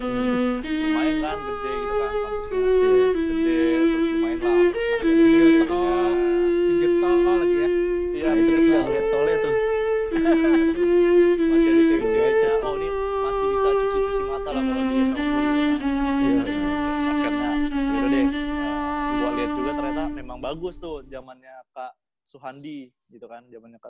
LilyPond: \new Staff \with { instrumentName = "viola" } { \time 4/4 \tempo 4 = 95 b4 dis'4 gis'2 | fis'4 e'2 f'8 ais'8 | e'4 f'2.~ | f'4 e'4 a'2 |
e'4 f'4 e'4 a'4 | g'2. c'4 | d'4 cis'4 d'2 | cis'4 d'2. | }